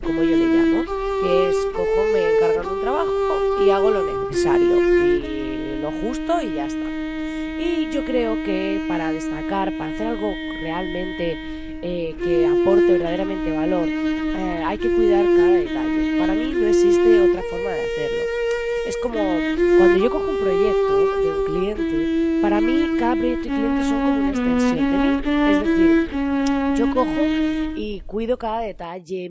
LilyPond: \new Staff \with { instrumentName = "viola" } { \time 4/4 \tempo 4 = 69 e'4 g'4 a'4 g'4~ | g'4 f'4 dis'2~ | dis'1~ | dis'2 f'4 dis'4~ |
dis'4 f'4 dis'4 f'4 | ais'2 dis'8 f'8 g'4~ | g'4 e'2 cis'4 | b8 cis'8 d'8 e'8 cis'4 dis'4 | }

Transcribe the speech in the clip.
como yo le llamo, que es cojo, me encargan un trabajo y hago lo necesario y lo justo y ya está. Y yo creo que para destacar, para hacer algo realmente eh, que aporte verdaderamente valor, eh, hay que cuidar cada detalle. Para mí no existe otra forma de hacerlo. Es como cuando yo cojo un proyecto de un cliente, para mí cada proyecto y cliente son como una extensión de mí. Es decir, yo cojo y cuido cada detalle,